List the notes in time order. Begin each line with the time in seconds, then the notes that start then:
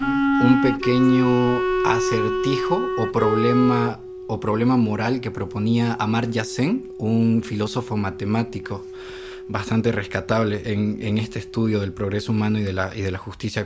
0.00 C#4
0.79 F#4
3.14 G#4
3.91 F#4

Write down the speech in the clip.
un pequeño acertijo o problema, o problema moral que proponía Amartya Sen, un filósofo matemático bastante rescatable en, este estudio del progreso humano y de la, y de la justicia